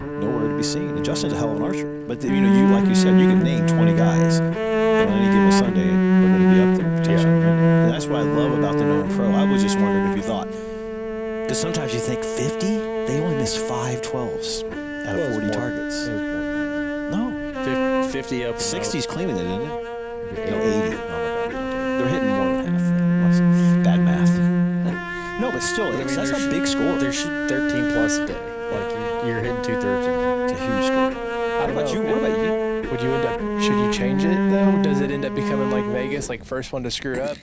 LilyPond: \new Staff \with { instrumentName = "cello" } { \time 4/4 \tempo 4 = 53 d2 g8 fis8 e4 | a8 g8 fis4 e4 d4 | g4 a2.~ | a4 d'2~ d'8 c'8 |
ais2 a8 ais8 c'4 | f2 f'4 cis'4 | d'4 ais4 b4 c'8 ais8 | a4 ais8 gis8 g4 gis4 | }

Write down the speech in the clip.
nowhere to be seen. Mm-hmm. Justin's a hell of an archer. But you know, you like you said, you can name twenty guys that on any given Sunday are going to be up there potentially Yeah. and win that. And that's what I love about the Known Pro. I was just wondering if you thought, because sometimes you think fifty, they only missed five 12s out of Well, it forty more- targets. It was more than that. no, 50, 50 up. and no- 60's cleaning it, isn't it? maybe 80. No, 80. No, my bad. Okay, yeah. They're hitting more than half. Yeah, bad math. no, but still, But I mean, that's a shoot- big score. They're shooting 13 plus a day. Like you're you're hitting two thirds of them. It's a huge score. I What don't about know. you? What about you? Would you end up? Should you change it though? Does it end up becoming like Vegas, like first one to screw up?